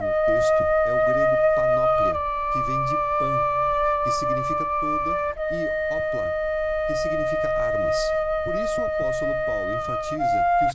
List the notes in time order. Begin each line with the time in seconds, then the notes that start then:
0.00 D#5
2.13 D5
5.35 D#5
10.17 F5